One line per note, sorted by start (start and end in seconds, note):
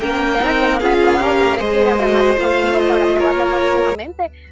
0.00 0.39 A#3
0.00 0.39 C#4
0.00 0.79 A#4
0.00 0.79 G5
0.39 0.80 C4
0.39 0.78 D#4
0.79 1.59 C#4
0.79 1.20 F4
0.79 1.19 G#4
0.79 1.58 F5
1.20 1.58 G4
1.20 1.58 A#4
1.58 2.37 G#3
1.58 1.98 G#4
1.58 3.16 C5
1.58 2.38 D#5
1.99 2.36 F#4
2.36 3.15 A3
2.36 3.94 F4
2.36 2.78 F5
2.78 3.18 D#5
3.18 3.95 A#3
3.18 3.95 A#4
3.18 3.95 C#5